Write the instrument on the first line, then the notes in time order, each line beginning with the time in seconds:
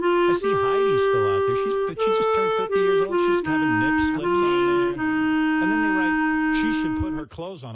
clarinet
0.00 F4
0.40 G4
1.96 A4
2.69 G4
3.09 F4
3.42 D#4
4.20 F4
4.94 D#4